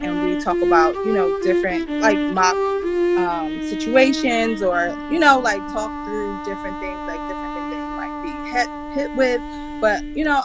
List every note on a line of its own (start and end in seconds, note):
0.00 0.47 D4
0.48 0.94 F4
0.94 1.41 G4
1.41 1.64 F4
1.70 1.87 E4
1.87 2.34 D4
2.37 2.83 G4
2.83 3.28 F4
3.28 4.70 D#4
4.71 10.37 D4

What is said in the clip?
and we talk about, you know, different like mock um, situations or you know like talk through different things like different things that you might be hit hit with but you know